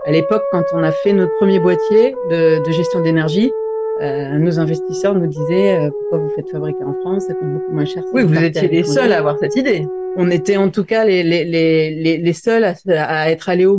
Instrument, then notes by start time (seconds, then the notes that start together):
horn
0.00 C#5
1.05 A4
2.12 B4
3.20 A4
4.28 F#4
5.35 B4
5.89 G#4
6.41 F#4
8.55 G#4
9.62 F#4